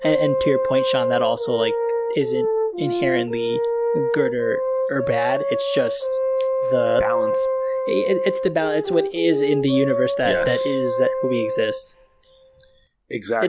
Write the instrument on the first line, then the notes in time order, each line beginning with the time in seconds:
horn
0.00 C5
1.36 A#4
2.19 A4
2.72 F4
3.26 A#4
4.37 C5
4.92 C#5
6.00 C5
8.59 G#4
8.84 G4
9.14 G#4
9.66 C#5
10.21 C5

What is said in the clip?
And, and to your point, Sean, that also like isn't inherently good or, or bad. It's just the Balance. it, it's the balance. It's what is in the universe that Yes. that is that we exist. Exactly.